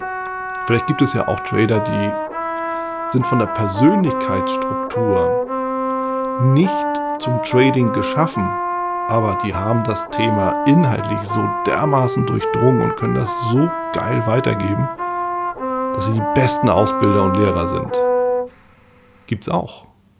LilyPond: \new Staff \with { instrumentName = "trombone" } { \time 4/4 \tempo 4 = 104 fis'2. dis'4 | e'4. f'8 e'8 d'8 c'4~ | c'8 b4 c'2 d'8~ | d'8 dis'8 d'8 c'4 f'4.~ |
f'8 e'4 d'4. e'8 f'8~ | f'8 g'4 a'4 g'8 f'8 e'8~ | e'2 f'4 c'4 | d'4 c'2 b4 | }